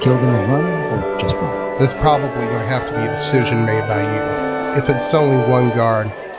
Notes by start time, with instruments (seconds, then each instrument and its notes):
0.00 tuba B3, trombone D4, horn F#4, trumpet D5
0.47 tuba A3
0.97 tuba G3, horn B4, trumpet E5
1.94 tuba A3, trombone C#4, horn A4
2.87 tuba D3, trombone D4, trumpet F#5
3.90 tuba D4, trombone A4, horn D5
4.35 tuba C4
4.82 tuba B3, trombone D4, trumpet G5
5.35 tuba A3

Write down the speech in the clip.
Kill them and run, or just run? That's probably going to have to be a decision made by you. If it's only one guard,